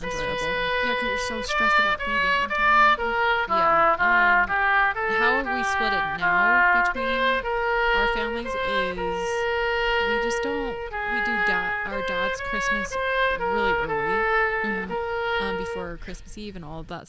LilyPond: \new Staff \with { instrumentName = "oboe" } { \time 4/4 \tempo 4 = 121 b'2. d''4 | cis''4 d''4 ais'4 e'4 | f'4 g'4 a'4 g'4~ | g'8 f'4. c''4 ais'4~ |
ais'4 c''4 ais'2~ | ais'2 gis'2 | c''4 cis''4 c''4 ais'4 | a'2 ais'2 | }